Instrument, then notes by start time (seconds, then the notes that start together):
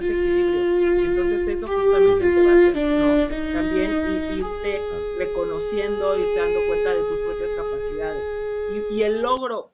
viola
0.00 F4
1.66 G4
2.20 F4
2.74 D4
3.30 D#4
4.41 G#4